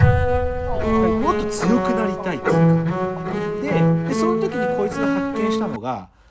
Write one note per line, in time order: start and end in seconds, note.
0.00 0.81 B3
0.82 1.21 A3
1.21 1.62 G#3
1.65 2.47 F#3
2.50 2.89 E3
2.89 3.30 F#3
3.31 3.69 G#3
3.69 4.09 E3
4.09 4.50 A3
4.50 4.91 B3
4.93 5.33 C#4
5.33 5.75 A3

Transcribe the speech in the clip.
もっと強くなりたいっつうか。ででその時にこいつが発見したのが